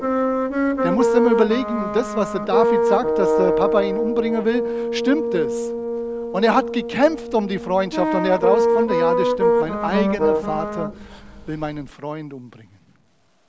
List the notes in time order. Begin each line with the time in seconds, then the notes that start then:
0.00 C4
0.50 C#4
0.76 C4
0.97 A#3
1.48 G#3
2.50 A#3
3.01 D#3
4.44 A#3
7.91 D#4
8.40 A#3
8.86 B3
9.39 A#3
9.68 G#3
9.90 G3
10.18 D#3
10.41 G#3